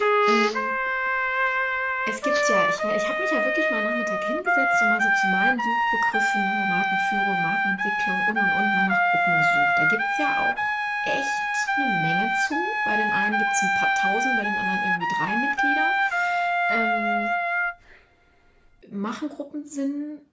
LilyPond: \new Staff \with { instrumentName = "trumpet" } { \time 4/4 \tempo 4 = 108 gis'4 c''2. | d''4 dis''2. | f''4 g''4 ais''4 g''4~ | g''2 gis''4 g''4 |
f''2 g''4 gis''4~ | gis''4 g''4. gis''4. | g''2 gis''4 ais''8 gis''8 | g''4 f''2. | }